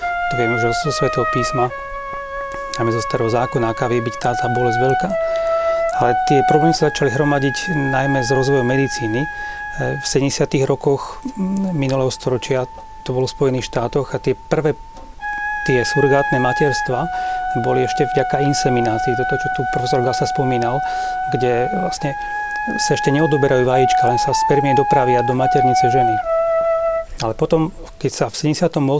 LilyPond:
\new Staff \with { instrumentName = "flute" } { \time 4/4 \tempo 4 = 71 f''4 dis''4 cis''2~ | cis''4 fis''4 e''4 fis''4 | gis''1 | a''1~ |
a''2 gis''2 | fis''1~ | fis''2 gis''2 | fis''8 gis''16 a''16 gis''4 fis''4 e''4 | }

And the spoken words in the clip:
To vieme už zo Svetého písma, najmä zo starého zákona, aká vie byť tá, tá bolesť veľká. Ale tie problémy sa začali hromadiť najmä z rozvojom medicíny. E, v 70. rokoch minulého storočia to bolo v Spojených štátoch a tie prvé tie surgátne materstva boli ešte vďaka inseminácii, toto, čo tu profesor Gasa spomínal, kde vlastne sa ešte neodoberajú vajíčka, len sa spermie dopravia do maternice ženy. Ale potom, keď sa v 78.